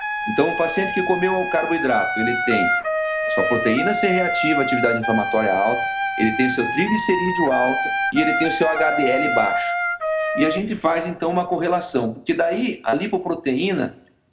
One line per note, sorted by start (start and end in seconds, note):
0.00 1.88 G#5
1.88 2.50 F#5
2.50 2.81 F5
2.83 3.75 D#5
3.75 5.00 F5
5.02 6.57 G5
6.57 6.86 G#5
6.86 7.49 A#5
7.50 8.12 G5
8.15 8.44 F5
8.44 8.59 G5
8.59 8.75 G#5
8.75 9.99 F5
9.99 10.62 D#5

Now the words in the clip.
Então, o paciente que comeu o carboidrato, ele tem a sua proteína C reativa, atividade inflamatória alta, ele tem o seu triglicerídeo alto e ele tem o seu HDL baixo. E a gente faz, então, uma correlação, porque daí a lipoproteína